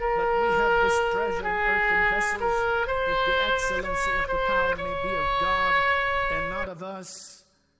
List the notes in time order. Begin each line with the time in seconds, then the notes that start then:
0.00 A#4
1.43 G#4
2.40 A#4
2.87 C5
3.83 C#5
4.27 C5
4.77 C#5